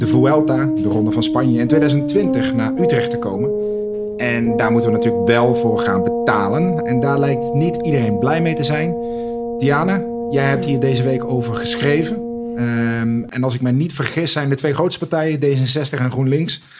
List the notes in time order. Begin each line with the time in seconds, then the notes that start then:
0.00 D#4
1.67 D4
2.21 C4
2.76 A#3
3.32 G#3
4.45 A#3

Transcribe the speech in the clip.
de Vuelta, de Ronde van Spanje, in 2020 naar Utrecht te komen. En daar moeten we natuurlijk wel voor gaan betalen. En daar lijkt niet iedereen blij mee te zijn. Diana, jij hebt hier deze week over geschreven. Um, en als ik mij niet vergis, zijn de twee grootste partijen, D66 en GroenLinks,